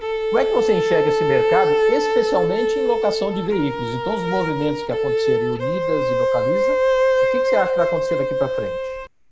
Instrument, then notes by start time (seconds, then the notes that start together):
violin
0.00 A4
3.50 A#4
4.92 A4
5.59 C5